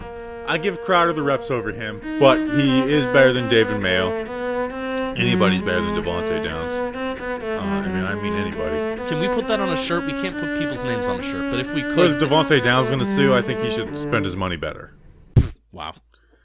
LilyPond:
\new Staff \with { instrumentName = "cello" } { \time 4/4 \tempo 4 = 134 ais1~ | ais8 dis'4 d'8 c'8 b4 c'8 | b8 a4 b4 c'4 fis8~ | fis8 gis4 a4 b4 c'8 |
b8 a8 g8 fis8 gis4 a4 | b4 c'4 cis'4 d'4 | b4 cis'4 d'4. cis'8 | b8 a8 g4 a4 d4 | }